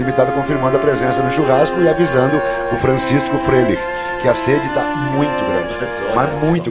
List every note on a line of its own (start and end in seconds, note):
0.00 1.41 C#4
0.00 2.79 F4
0.00 0.46 G#4
0.00 0.47 F5
0.46 0.92 G4
0.46 0.94 E5
0.94 1.88 G#4
0.94 1.39 F5
1.39 1.88 C4
1.39 3.74 G5
1.88 2.79 A#3
1.88 2.80 C#5
2.79 3.73 C4
2.79 3.73 E4
2.79 4.68 C5
3.74 4.21 F4
3.74 6.55 F4
3.74 5.61 A5
4.25 4.66 E4
4.66 5.12 D4
4.66 6.56 D5
5.16 5.62 C4
5.61 6.55 A#3
5.61 6.08 G#5
6.08 6.31 G5
6.34 6.56 G#5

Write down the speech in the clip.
Limitada confirmando a presença no churrasco e avisando o Francisco Freilich, que a sede está muito grande. Mas, mas muito só.